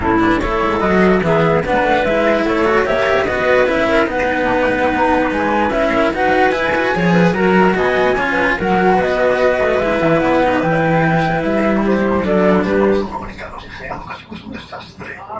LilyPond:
<<
  \new Staff \with { instrumentName = "flute" } { \time 4/4 \tempo 4 = 147 a'8 b'8 cis''4 dis''4 e''4 | fis''4 e''4 cis''4 e''4 | dis''4 e''4 fis''2~ | fis''4 gis''4 e''4 fis''4 |
gis''2 ais''4 gis''4~ | gis''4 fis''4 dis''2 | e''4 fis''4 g''2 | e''4 c''4 d''4 b'4 | }
  \new Staff \with { instrumentName = "clarinet" } { \time 4/4 e'4 a'2 gis'4 | b'2 a'4 cis''4 | b'4. ais'8 b'2~ | b'2~ b'8 ais'8 b'4~ |
b'4 cis''8 b'8 ais'4 dis''4 | cis''8 b'8 ais'4 b'2~ | b'1~ | b'4 g'4 a'4 g'4 | }
  \new Staff \with { instrumentName = "cello" } { \time 4/4 cis'8 d'8 e'4 fis'4 b4 | d'4 e'4. fis'8 g'4 | fis'4 e'4 dis'2~ | dis'2 e'4 fis'4 |
e'8 fis'8 gis'4 fis'2 | f'4 fis'2. | e'4. dis'8 e'2~ | e'2 d'2 | }
  \new Staff \with { instrumentName = "cello" } { \time 4/4 a,4 a8 gis8 fis4 e4 | b8 a8 gis4 a4 ais4 | b4 cis'4 b2~ | b4 gis4 cis'4 dis'4 |
e'4 f4 fis4 b4 | cis'4 fis4 b4. a8 | gis8 e8 b4 e2 | g2 fis4 g4 | }
>>